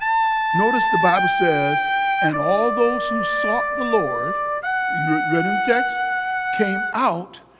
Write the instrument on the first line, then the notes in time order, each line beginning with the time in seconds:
trumpet
0.00 A5
1.15 G5
2.32 D5
4.62 F#5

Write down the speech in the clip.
Notice the Bible says, and all those who sought the Lord, you read in the text, came out